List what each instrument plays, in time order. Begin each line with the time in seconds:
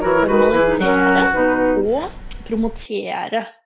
0.00 bassoon E3, clarinet F#4, oboe A#4, flute C#5
0.14 clarinet E4
0.26 bassoon D#3, clarinet F#4, oboe B4, flute B4
0.52 bassoon E3, clarinet E4, flute G#4
0.66 clarinet D#4
0.78 bassoon F#3, clarinet C#4, oboe F#4, flute A#4
1.31 bassoon B2, clarinet D#4, flute B4